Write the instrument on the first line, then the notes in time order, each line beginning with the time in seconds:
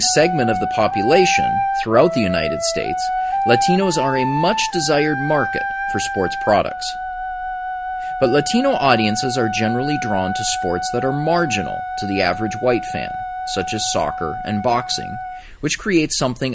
flute
0.00 F#5
0.90 G5
1.89 E5
2.83 F#5
3.30 G5
3.80 A5
4.71 G5
6.64 F#5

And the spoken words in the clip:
segment of the population throughout the United States, Latinos are a much desired market for sports products. But Latino audiences are generally drawn to sports that are marginal to the average white fan, such as soccer and boxing, which creates something